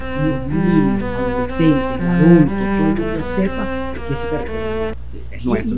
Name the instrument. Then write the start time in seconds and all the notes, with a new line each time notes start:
cello
0.00 C4
0.51 G3
1.00 B3
1.49 C4
1.99 F3
2.47 G3
2.98 A3
3.19 B3
3.45 C4
3.97 A#3
4.47 A3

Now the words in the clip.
los niños, los adolescentes, el adulto, todo el mundo sepa que ese territorio es nuestro.